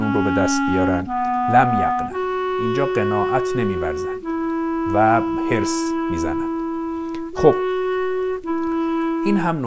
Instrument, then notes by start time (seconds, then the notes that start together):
clarinet
0.00 C#4
1.05 B3
2.10 F#4
4.21 E4
7.33 F#4
8.43 E4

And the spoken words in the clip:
اون رو به دست بیارن لم یقنه اینجا قناعت نمیورزند و هرس می‌زنند. خب این هم